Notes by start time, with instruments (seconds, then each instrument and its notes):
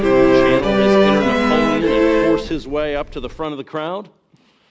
0.00 cello C3, viola E4, violin G4 C5
0.61 cello G3, viola G4, violin B4 D5
1.20 cello G#3, viola B3, violin E5
1.80 cello A3, viola E4, violin A4 C5